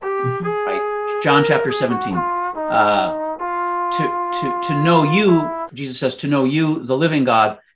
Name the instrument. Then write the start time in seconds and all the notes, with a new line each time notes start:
trombone
0.02 G4
0.43 G#4
1.26 A#4
1.68 G#4
1.89 F#4
2.13 F4
2.54 D#4
3.39 F4
5.27 E4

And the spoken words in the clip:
Mhm. right? John chapter 17. Uh, to, to, to know you, Jesus says, to know you, the living God,